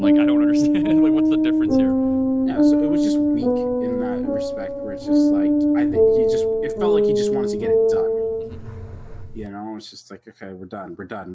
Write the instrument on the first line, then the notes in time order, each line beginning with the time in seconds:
tuba
0.00 D4
0.82 D#4
1.69 C4
2.55 D4
3.42 B3
4.24 C#4
5.06 D4
5.93 A3
6.76 G#3
7.61 A3